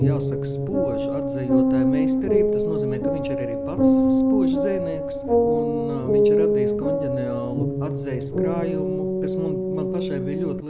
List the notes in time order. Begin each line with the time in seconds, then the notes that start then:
0.00 C#3
0.72 C#4
1.47 C4
2.26 G#3
3.01 C#4
3.77 C4
4.53 C#4
5.28 A#3
6.06 G#3
6.81 C#4
7.56 C#3
8.34 F#3